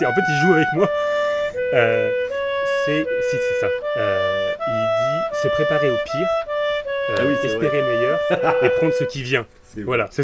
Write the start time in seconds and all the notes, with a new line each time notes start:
0.00 F#5
0.75 D5
1.54 B4
2.30 C#5
3.04 B4
3.81 D5
4.58 E5
5.30 D5
6.07 E5
6.46 D5
6.84 C#5
7.61 D5
8.36 B4